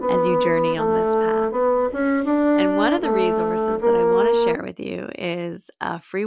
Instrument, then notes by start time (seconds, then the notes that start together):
bassoon
0.00 B3
0.76 A3
1.51 B3
1.93 C#4
2.24 D4
3.02 A3
3.80 A#3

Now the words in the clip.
as you journey on this path. And one of the resources that I want to share with you is a free